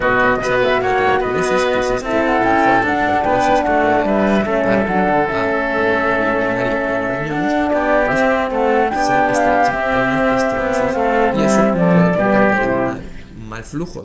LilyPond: <<
  \new Staff \with { instrumentName = "flute" } { \time 4/4 \tempo 4 = 148 dis''4. e''8 fis''4 dis''4~ | dis''4 e''8 fis''8 g''4 fis''4 | g''4 fis''4 e''2 | fis''4 e''2.~ |
e''2 fis''4 d''4 | e''4 fis''4 g''4 f''4 | e''2. f''4 | e''4 d''2 c''4 | }
  \new Staff \with { instrumentName = "oboe" } { \time 4/4 fis'4 b'4 cis''4 b'4~ | b'4 a'2. | b'4 fis'4 b'4 a'4~ | a'1~ |
a'2. g'4~ | g'4 a'4 g'2~ | g'2. a'4 | e'4 a'4 g'2 | }
  \new Staff \with { instrumentName = "horn" } { \time 4/4 b4 fis'2.~ | fis'4 e'2 d'4~ | d'2. cis'4 | d'4 cis'2.~ |
cis'2 d'2 | c'2 d'2 | c'1~ | c'2 b4 e'4 | }
  \new Staff \with { instrumentName = "cello" } { \time 4/4 b,4 b4 ais4 b4~ | b4 c'4 cis'4 d'4 | b4 a4 g4 a8 g8 | fis8 d8 a2.~ |
a2 d'4 b4 | c'4 a4 b2 | c'2 b4 a4 | g4 f4 g4 c4 | }
>>